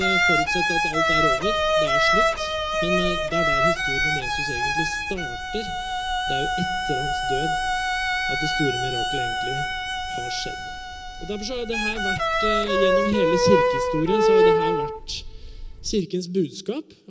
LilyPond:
\new Staff \with { instrumentName = "violin" } { \time 4/4 \tempo 4 = 128 f''4 gis''4 e''4 dis''4 | e''4 dis''2 e''4 | fis''4 gis''2 fis''4~ | fis''1~ |
fis''1~ | fis''1~ | fis''4 gis''8 fis''8 e''4 cis''4 | b'2 a'2 | }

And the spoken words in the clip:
forutsette at alt er over. Det er slutt. Men eh, det er der historien om Jesus egentlig starter. Det er jo etter hans død at det store mirakelet egentlig har skjedd. Og Derfor har det her vært, eh, Gjennom hele kirkehistorien så har det her vært kirkens budskap.